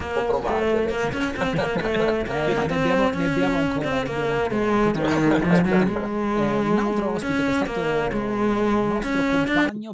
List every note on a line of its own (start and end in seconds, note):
0.00 0.43 A#3
0.48 0.89 A3
0.89 1.12 A#3
1.12 1.34 C#4
1.36 1.57 C4
1.57 1.79 A#3
1.80 2.26 A3
2.26 2.69 A#3
2.69 3.13 C4
3.13 3.81 C#4
3.83 4.06 C4
4.06 4.50 A#3
4.50 4.94 G#3
4.94 5.40 D#3
5.44 5.65 F3
5.65 5.86 F#3
5.86 7.22 G#3
7.22 7.66 C#4
7.66 8.11 A#3
8.12 9.02 G#3
9.03 9.47 C#4
9.47 9.69 D4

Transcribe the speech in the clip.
un po' provati adesso. eh, ma ne abbiamo, ne abbiamo, ancora, ne abbiamo ancora. Continuiamo con gli ospiti. Eh, un altro ospite che è stato nostro compagno